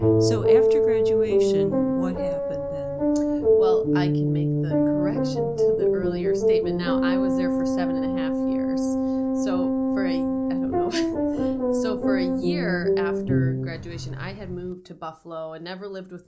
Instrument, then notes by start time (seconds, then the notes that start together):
tuba
0.00 A2
0.43 A3
1.29 G3
1.70 C4
2.14 C#4
2.99 D4
3.42 A3
3.83 D3
4.70 D4
5.14 C4
5.35 A#3
5.56 A3
5.80 G3
6.02 F3
6.23 G3
6.40 A3
6.62 F3
6.85 C4
10.72 F4
10.91 E4
11.14 D4
11.38 C4
11.58 B3
12.02 C4
12.42 F3
12.83 G3
13.28 C3